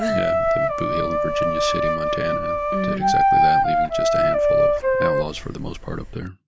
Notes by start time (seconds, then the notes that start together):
0.00 E5
0.68 D5
2.99 G5
3.64 F5
3.89 E5
4.33 D5
4.82 C5